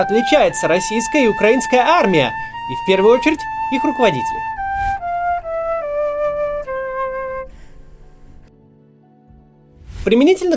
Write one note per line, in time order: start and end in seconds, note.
0.00 0.41 G5
0.48 2.52 A5
2.52 3.34 A#5
3.36 4.56 A5
4.56 4.98 G5
4.99 5.40 F5
5.42 5.81 E5
5.81 6.64 D5
6.66 7.48 C5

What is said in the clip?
отличается российская и украинская армия, и в первую очередь их руководители. Применительно